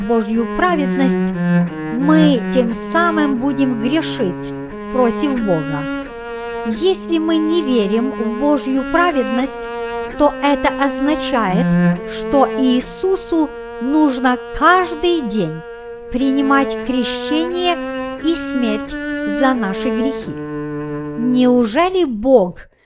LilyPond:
\new Staff \with { instrumentName = "cello" } { \time 4/4 \tempo 4 = 89 ais8 gis8 fis4 f8 dis8 f8 fis8 | gis4 cis2 gis4 | cis'4 ais4 gis2~ | gis4 cis'8 c'8 ais4 c'4~ |
c'4 f8. a4~ a16 ais4~ | ais1 | a4 b4 c'4 cis'4 | d'4 a4 d2 | }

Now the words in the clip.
Божью праведность, мы тем самым будем грешить против Бога. Если мы не верим в Божью праведность, то это означает, что Иисусу нужно каждый день принимать крещение и смерть за наши грехи. Неужели Бог